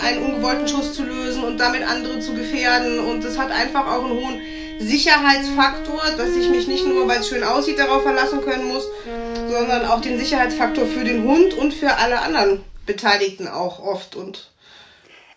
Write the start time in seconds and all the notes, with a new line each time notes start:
0.00 D4
0.96 D#4
5.23 C#4
5.71 D#4
6.20 F4
6.66 F#4
7.14 G#4
9.04 A#3
10.00 D#4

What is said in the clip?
einen ungewollten Schuss zu lösen und damit andere zu gefährden. Und das hat einfach auch einen hohen Sicherheitsfaktor, dass ich mich nicht nur, weil es schön aussieht, darauf verlassen können muss, sondern auch den Sicherheitsfaktor für den Hund und für alle anderen Beteiligten auch oft und